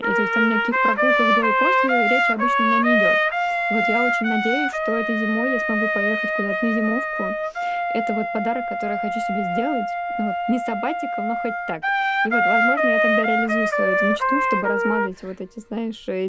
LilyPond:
\new Staff \with { instrumentName = "trumpet" } { \time 4/4 \tempo 4 = 127 ais'4. c''8 d''4 c''4 | f''4 cis''4 dis''4 f''4~ | f''4 fis''4 dis''2~ | dis''1 |
f''1~ | f''1~ | f''4 g''4 f''4 dis''4 | f''8 dis''8 d''4 c''4 ais'4 | }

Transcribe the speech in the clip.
И то есть там никаких прогулках до и после речи обычно у меня не идет. И вот я очень надеюсь, что этой зимой я смогу поехать куда-то на зимовку. Это вот подарок, который я хочу себе сделать. Вот. Не сабатикл, но хоть так. И вот, возможно, я тогда реализую свою эту мечту, чтобы размазать вот эти, знаешь, э,